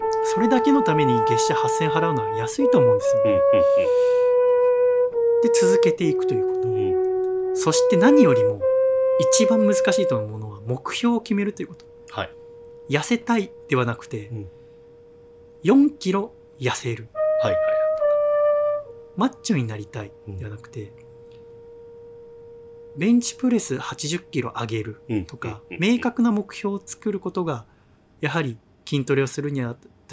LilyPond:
\new Staff \with { instrumentName = "horn" } { \time 4/4 \tempo 4 = 70 a'2. b'8 cis''8~ | cis''8 b'4. ais'4 fis'4~ | fis'4 b'4 c''2 | ais'1~ |
ais'1 | dis''4 d''4 ais'2~ | ais'1~ | ais'1 | }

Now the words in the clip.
それだけのために月謝8000円払うのは安いと思うんですよね、うん。うん。で続けていくということうん。そして何よりも一番難しいと思うのは目標を決めるということはい。痩せたいではなくてうん。4キロ痩せるはい。はい。とかマッチョになりたいではなくて、ベンチプレス80キロ上げるうん。とか、うん明。確な目標を作ることがやはり筋トレをするにあ